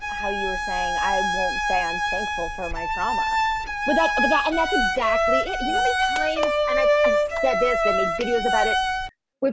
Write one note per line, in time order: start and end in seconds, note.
0.00 2.73 G#5
2.75 3.66 A5
3.67 4.51 G#5
4.51 4.97 F#5
5.02 5.46 E5
5.46 6.36 F#5
6.36 7.26 D5
7.30 8.21 E5
8.21 9.09 F#5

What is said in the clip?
how you were saying, I won't say I'm thankful for my trauma but that, but that, and that's exactly it. You know how many times, and I've, I've said this and I made videos about it, where